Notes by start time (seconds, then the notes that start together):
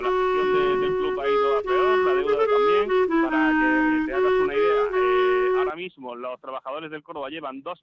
0.00 F#4
1.20 G#4
1.64 F#4
2.24 G#4
2.36 A4
2.46 G#4
2.86 F#4
3.07 E4
3.27 D#4
4.10 F#4
4.49 G#4
4.89 F#4